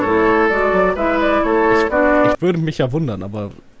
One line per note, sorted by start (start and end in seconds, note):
0.00 0.50 A3
0.00 0.50 E4
0.00 0.92 A4
0.00 0.46 C#5
0.49 0.72 G#3
0.49 0.96 F#4
0.49 0.95 D5
0.72 0.95 F#3
0.95 1.41 G#3
0.95 1.89 E4
0.95 1.41 B4
0.95 1.19 E5
1.20 1.43 D5
1.43 1.88 A3
1.43 1.90 A4
1.43 1.89 C#5
1.88 2.34 B3
1.88 2.35 D4
1.88 2.35 F#4
1.88 2.35 D5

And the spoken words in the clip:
Äh, ich, ich würde mich ja wundern, aber